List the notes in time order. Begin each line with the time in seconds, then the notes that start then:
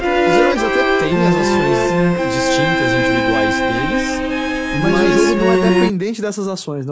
0.00 D4 F4 B4 F5
0.55 E4 G4 C5 G5
1.08 F3 F4 A5
1.36 G3
1.62 A3
1.89 F3
2.16 C4 E4 G5
3.74 D#4
4.29 G#5
4.82 C#4 F4 C#5
5.37 F#3 F#4 A#5
5.63 F4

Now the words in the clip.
os heróis até têm as ações distintas individuais deles, mas, mas, o jogo não é dependente dessas ações, né?